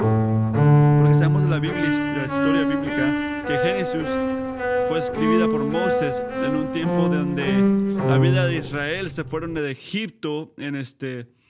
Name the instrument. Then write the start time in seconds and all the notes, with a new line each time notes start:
double bass
0.00 A2
0.55 D3
1.71 D4
2.28 C#4
2.86 D4
3.44 B3
4.02 C4
4.57 B3
5.15 A3
5.72 B3
6.30 C4
6.83 F3
7.44 G3
7.99 C3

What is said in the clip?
Porque sabemos de la Biblia, la historia bíblica, que Génesis fue escribida por Moisés en un tiempo donde la vida de Israel se fueron de Egipto en este,